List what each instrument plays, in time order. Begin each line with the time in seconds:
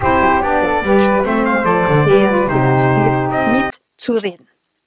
0.00 double bass C4, saxophone E4, flute G4, trumpet C5
0.42 double bass B3, saxophone D4, trumpet D5
0.63 flute A4
0.82 double bass G3, saxophone G4, flute B4
1.23 double bass A3, saxophone C4, flute C5, trumpet E5
1.45 trumpet F5
1.64 double bass F3, saxophone A4, trumpet D5
1.87 double bass D3
2.05 double bass G3, saxophone G4, flute B4
2.28 saxophone F4
2.46 double bass C3, saxophone D#4, flute G4, trumpet C5
3.30 double bass C4, trumpet D#5